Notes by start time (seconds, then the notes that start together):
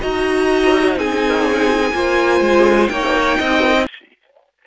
0.00 D#4 F#4 D#5 A#5
0.95 C4 D#4 G#4 G#5
1.93 A#3 F4 C5
2.40 G#3
2.88 A#3 D#4 C#5 G5
3.38 C4 D#5